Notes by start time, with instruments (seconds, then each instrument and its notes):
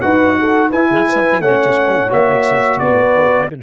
0.00 tuba D#4, trombone F#4, horn B4, trumpet F#5
0.39 horn A4
0.69 tuba E4, trombone E4, horn B4, trumpet G#5
0.90 horn G#4
1.09 horn B4
1.39 tuba A3, trombone C#4, horn C#5, trumpet F#5
2.09 tuba A#3, trombone F#4, trumpet E5
2.79 tuba B3, horn B4, trumpet D5